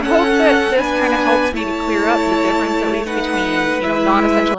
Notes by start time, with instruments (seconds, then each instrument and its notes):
0.00 viola C#4, cello C#4, violin A4 F#5
0.76 cello B3, viola D4, violin B4 G#5
1.51 cello A3, viola E4, violin C#5 A5
3.05 viola D#4, violin B4 F#5
3.82 cello G#3, viola E4, violin E5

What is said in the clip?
hope that this kind of helped maybe clear up the difference at least between you know non-essential